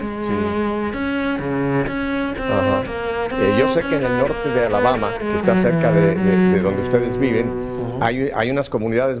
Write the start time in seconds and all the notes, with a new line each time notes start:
0.00 G#3
0.93 C#4
1.39 C#3
1.87 C#4
2.38 C4
2.85 A#3
3.30 C4
3.81 C#4
4.02 B3
4.27 A#3
4.70 B3
4.96 A#3
5.20 G#3
5.43 F#3
5.67 E3
6.15 F#3
6.63 B2